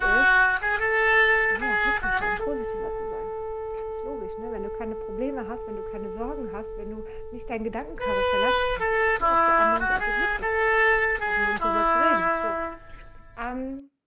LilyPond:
\new Staff \with { instrumentName = "oboe" } { \time 4/4 \tempo 4 = 150 fis'4. gis'8 a'2 | gis'4 fis'8 gis'8 a'2~ | a'1~ | a'1~ |
a'1 | b'2 a'4 e'4~ | e'8 fis'8 gis'4 a'2 | gis'4 e'2. | }